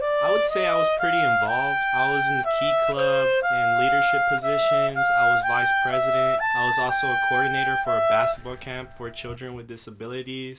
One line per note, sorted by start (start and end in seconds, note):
0.00 0.49 D5
0.49 0.98 D#5
0.98 1.47 F5
1.47 2.44 G5
2.44 2.93 E5
2.96 3.42 C5
3.42 4.40 F5
4.41 4.90 E5
4.94 5.42 F5
5.42 5.91 G5
5.91 6.39 E5
6.39 6.88 A5
6.88 7.85 G5
7.85 8.34 E5